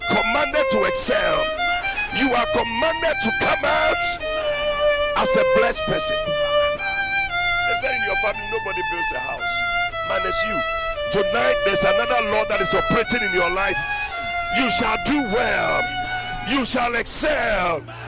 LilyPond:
\new Staff \with { instrumentName = "violin" } { \time 4/4 \tempo 4 = 115 f''4 c''4 dis''4 f''8 g''16 gis''16 | g''8 dis''8 ais''4 g''4 f''4 | dis''8 d''4. c''4 dis''4 | d''4 g''4 f''4 g''4 |
a''2 f''4 e''4~ | e''4 d''2. | e''4 fis''4 gis''4 f''4~ | f''4 fis''2. | }